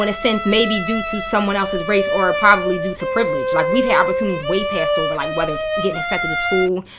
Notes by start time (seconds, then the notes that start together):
0.00 E5
1.47 D5
2.99 C5
4.42 D5
5.19 D#5
5.93 F5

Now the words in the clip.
in a sense, maybe due to someone else's race or probably due to privilege. Like we've had opportunities way passed over, like whether it's getting accepted to school,